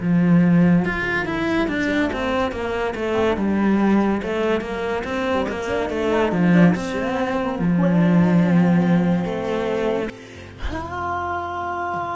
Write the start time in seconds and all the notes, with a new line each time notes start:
0.00 F3
0.85 F4
1.25 E4
1.67 D4
2.12 C4
2.51 A#3
2.95 A3
3.36 G3
4.22 A3
4.61 A#3
5.04 C4
5.48 A#3
5.90 A3
6.32 F3
6.75 C4
7.59 F3
9.24 A3